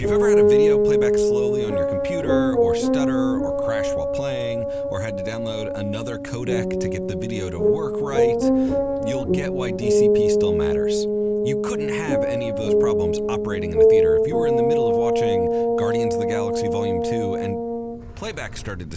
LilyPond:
\new Staff \with { instrumentName = "tuba" } { \time 4/4 \tempo 4 = 107 gis2. cis'4 | c'8 ais8 c'4 cis'2~ | cis'2.~ cis'8 fis8~ | fis4. gis4 ais8 c'8 cis'8~ |
cis'8 fis4 gis2~ gis8~ | gis4. cis'4 gis4.~ | gis8 a4 ais2~ ais8~ | ais1 | }